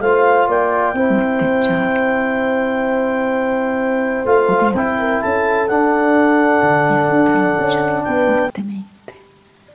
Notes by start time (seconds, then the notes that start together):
0.00 A3 F4 C5 F5
0.47 A#3 D5 G5
0.93 C4 E4 C5
4.25 A3 F4 F5
4.73 C4 E4 G5
4.98 A#4
5.21 C#4 A4 A5
5.67 D4 F#5
6.62 D3
7.09 D4
7.58 C#4
8.03 B3 B4 G5